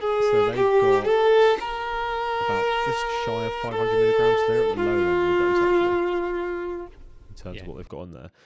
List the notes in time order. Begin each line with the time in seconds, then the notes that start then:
0.00 G#4
0.56 G4
1.04 A4
1.60 A#4
3.71 A4
4.76 F4